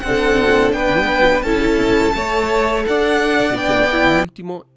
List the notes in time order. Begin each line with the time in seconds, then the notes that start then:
0.00 C4 D4 F#5
0.06 A4
0.72 B3 B4 G5
1.42 C#4 E4 A4 A5
2.13 A3 A4 C#5
2.86 D4 D5 F#5
3.52 B3 D4 G5
3.91 E4